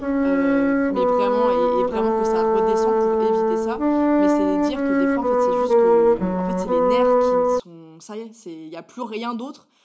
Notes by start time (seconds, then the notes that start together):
0.00 C#4
0.93 B3
1.90 A3
3.77 D4
4.72 C#4
5.20 B3
5.68 A#3
6.19 F#3
6.66 B3